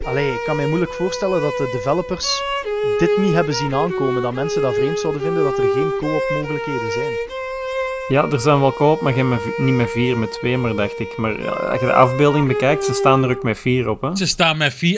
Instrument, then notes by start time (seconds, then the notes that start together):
violin
0.02 A#4
0.84 B4
2.22 C#5
2.64 G#4
3.49 A#4
3.71 G#4
3.89 F#4
4.34 G#4
5.19 G4
6.02 C5
6.42 A#4
7.28 C5
8.14 A#4
11.40 C5
12.24 A#4
12.46 G#4
12.66 G4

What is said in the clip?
Allee, ik kan mij moeilijk voorstellen dat de developers dit niet hebben zien aankomen. Dat mensen dat vreemd zouden vinden dat er geen co-op mogelijkheden zijn. Ja er zijn wel co-op, maar geen met, niet met 4, met 2 maar dacht ik. Maar ja, als je de afbeelding bekijkt, ze staan er ook met 4 op, hè. Ze staan met vier.